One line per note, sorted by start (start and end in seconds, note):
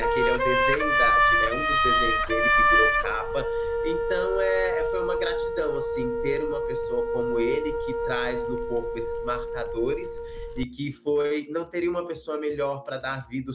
0.00 0.38 A#4
0.38 0.76 C5
0.78 1.49 D5
1.49 2.25 D#5
2.29 3.03 D5
3.03 10.63 A#4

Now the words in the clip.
Aquele é o desenho da, de, é um dos desenhos dele que virou capa. Então é, é, foi uma gratidão assim ter uma pessoa como ele que traz no corpo esses marcadores e que foi não teria uma pessoa melhor para dar vida, o